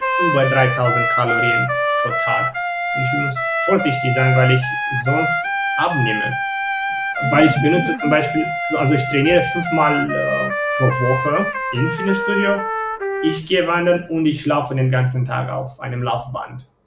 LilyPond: \new Staff \with { instrumentName = "trumpet" } { \time 4/4 \tempo 4 = 143 c''4 d''4 e''4 f''4 | d''4 e''4 f''2 | e''4 f''2 gis''4 | f''4 g''4 gis''4 g''4~ |
g''4 f''4 g''4 f''4~ | f''2 g''4 f''4 | dis''4 d''4 c''4 d''8 c''8 | ais'8 a'16 ais'4~ ais'16 a'4 g'4 | }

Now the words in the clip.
über 3000 Kalorien pro Tag und ich muss vorsichtig sein, weil ich sonst abnehme. Mhm. Weil ich benutze zum Beispiel, also ich trainiere fünfmal äh, pro Woche im Fitnessstudio. Ich gehe wandern und ich laufe den ganzen Tag auf einem Laufband.